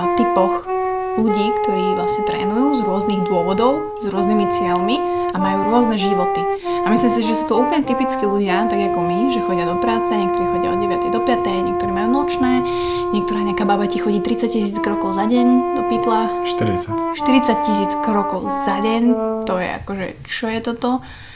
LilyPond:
\new Staff \with { instrumentName = "saxophone" } { \time 4/4 \tempo 4 = 98 f'4 fis'4 gis'2~ | gis'2~ gis'8. f'4~ f'16~ | f'8. d'4 g'4 f'4 dis'16~ | dis'16 d'8 c'4 f'2~ f'16~ |
f'1~ | f'1 | e'4 f'2~ f'8 e'8 | d'2 cis'4 a4 | }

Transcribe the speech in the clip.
typoch ľudí, ktorí vlastne trénujú z rôznych dôvodov, s rôznymi cieľmi a majú rôzne životy. A myslím si, že sú to úplne typickí ľudia, tak ako my, že chodia do práce, niektorí chodia od 9. do 5. niektorí majú nočné, niektorá nejaká baba ti chodí 30 tisíc krokov za deň do pytla. 40. 40 tisíc krokov za deň, to je akože, čo je toto?